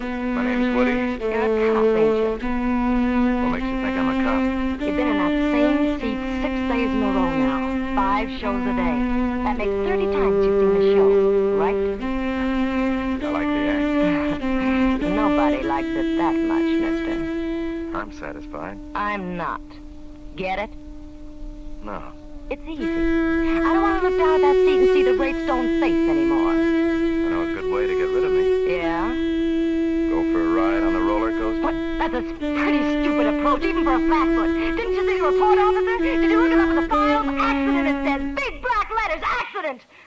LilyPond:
\new Staff \with { instrumentName = "viola" } { \time 4/4 \tempo 4 = 50 b4 a4 b4 c'4 | d'4 c'2 b4 | g2 c'4 d'4 | c'8 d'8 e'2 d'4~ |
d'2. e'4 | fis'4 e'2 fis'4 | e'2. d'4 | e'4 fis'4 e'8. d'16 cis'4 | }